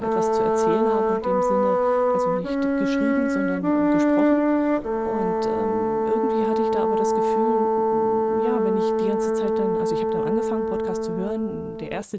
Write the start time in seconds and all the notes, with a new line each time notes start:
0.00 A3
1.21 B3
2.43 C#4
3.62 D4
4.82 A3